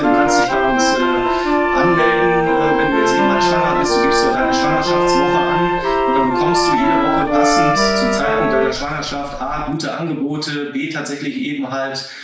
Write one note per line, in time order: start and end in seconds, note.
0.00 0.48 D4
0.00 0.48 F4
0.00 0.25 A4
0.00 0.48 F5
0.25 0.46 A#4
0.46 0.72 E4
0.46 0.73 G4
0.46 1.43 C5
0.46 0.96 G5
0.74 0.99 C4
0.74 0.96 E4
0.96 2.41 F4
0.96 1.23 F4
0.96 1.96 A5
1.23 1.44 E4
1.44 1.68 D4
1.44 2.43 D5
1.73 1.96 C4
1.96 2.90 A#3
1.96 2.90 G5
2.43 2.91 E4
2.43 3.63 C5
2.90 3.14 A3
2.90 4.36 F4
2.90 3.87 A5
3.16 3.40 G3
3.40 3.87 F3
3.63 3.73 D5
3.73 3.84 E5
3.84 4.34 A#3
3.84 4.32 D5
3.84 4.85 G5
4.34 4.83 C4
4.34 4.83 E4
4.34 6.54 C5
4.83 5.81 F3
4.83 5.80 F4
4.83 5.82 A5
5.80 6.28 E4
5.80 6.29 G4
5.80 6.31 A#5
6.28 6.77 F4
6.28 6.78 F4
6.28 7.03 A5
6.54 6.76 D5
6.76 7.25 C#4
6.76 7.26 E4
6.76 7.25 E5
7.04 7.29 G5
7.25 7.74 D4
7.25 7.75 A4
7.25 8.20 D5
7.25 7.76 F5
7.74 8.22 G3
7.74 8.22 A#4
7.74 8.72 E5
8.20 8.73 A3
8.20 8.46 A4
8.20 8.69 C#5
8.49 8.73 G4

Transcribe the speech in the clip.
du kannst dich bei uns äh, anmelden, äh, wenn du jetzt eben halt schwanger bist. Du gibst dort deine Schwangerschaftswoche an und dann bekommst du jede Woche passend zum Zeitpunkt deiner Schwangerschaft A, gute Angebote, B, tatsächlich eben halt,